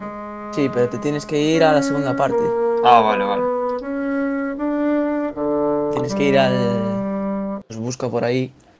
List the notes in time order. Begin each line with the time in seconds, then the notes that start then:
0.00 G#3
1.52 C#4
2.29 A#3
3.04 B3
3.80 C#4
4.57 D4
5.34 D3
6.08 G3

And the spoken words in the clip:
Sí, pero te tienes que ir a la segunda parte. Ah, vale, vale. Tienes que ir al. Os busco por ahí.